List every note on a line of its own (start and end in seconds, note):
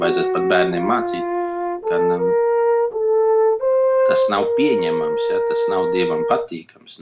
0.00 0.72 F#4
0.73 1.81 F4
1.82 2.18 A4
2.18 2.90 A#4
2.91 3.60 A4
3.60 4.32 C5
4.36 6.50 A#4